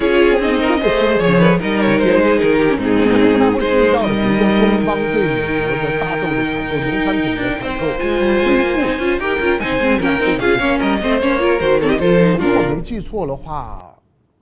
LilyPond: <<
  \new Staff \with { instrumentName = "violin" } { \time 4/4 \tempo 4 = 150 cis''4 dis''2 cis''4 | dis''8 cis''8 c''4 ais'4 gis'4~ | gis'4 c''4 dis''2 | g''1~ |
g''1 | gis''2. g''4 | gis''4 g''4 f''4 dis''4 | cis''4 c''8 cis''16 dis''16 c''4 ais'4 | }
  \new Staff \with { instrumentName = "violin" } { \time 4/4 gis'4. ais'8 c''4 cis''8 b'8 | ais'4. gis'4 g'8 dis'4~ | dis'4 gis'4 ais'2~ | ais'1~ |
ais'2. c''4~ | c''2. ais'4 | c''4 ais'4 gis'8 cis''8 ais'8 c''8~ | c''8 ais'4 a'16 g'16 a'4 f'4 | }
  \new Staff \with { instrumentName = "viola" } { \time 4/4 f'4 dis'4 gis'2 | dis'2~ dis'8. cis'16 c'4~ | c'4 dis'2.~ | dis'1~ |
dis'1 | f'2 dis'8 f'8 g'8 f'8 | dis'8 c'8 cis'8 dis'8 f'8 cis'4 c'8 | cis'8 f'8 fis'8 c'8 f'8 dis'8 d'4 | }
  \new Staff \with { instrumentName = "cello" } { \time 4/4 cis'4 c'4 a4 f4 | g4 gis4 dis4 gis,4~ | gis,4 gis4 g2 | dis1~ |
dis4 dis'4. d'8 c'8 ais8 | gis8 g8 gis8 ais8 c'8 cis'8 dis'8 cis'8 | c'8 gis8 ais8 c'8 cis'8 ais8 g8 a8 | ais4 dis4 f4 ais,4 | }
>>